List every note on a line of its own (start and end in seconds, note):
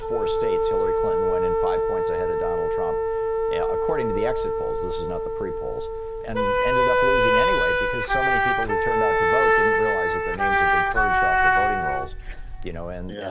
0.00 6.35 A4
6.35 8.08 B4
8.08 8.65 G4
8.68 10.38 A4
10.38 10.95 G4
10.95 12.10 F#4